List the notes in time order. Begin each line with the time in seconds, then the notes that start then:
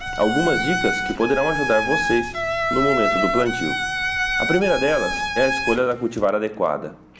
0.00 F#5
1.20 G#5
2.33 E5
3.45 F#5
4.60 G#5